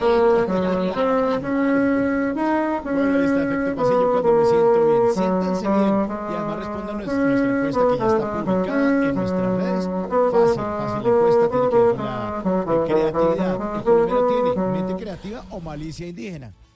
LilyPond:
\new Staff \with { instrumentName = "bassoon" } { \time 4/4 \tempo 4 = 128 ais4 fis4 c'4 cis'4~ | cis'4 dis'4 cis'2 | b4 ais2 fis4 | g4 gis2 cis'4~ |
cis'8 b8 a8 gis8 fis8 cis'4 fis8~ | fis4. b8 ais8 gis4 ais8~ | ais8 b8 ais8 gis4 fis8 e8 dis8 | e8 fis8 gis8 ais8 b4 fis4 | }